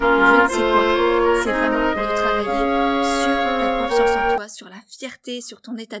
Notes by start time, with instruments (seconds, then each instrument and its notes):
0.00 bassoon A#3, clarinet C#4, oboe F4, flute A#4
0.47 bassoon A3, clarinet F4, flute C5, oboe C5
0.94 bassoon A#3, flute C#5
1.23 oboe A#4
1.44 bassoon C4, clarinet D#4, oboe G#4, flute D#5
1.71 oboe A#4
1.94 bassoon G#3, clarinet G#4, oboe C5
2.42 bassoon C#4, oboe C#5, flute F5
3.43 bassoon C4
3.88 bassoon A#3, clarinet A#4, flute G5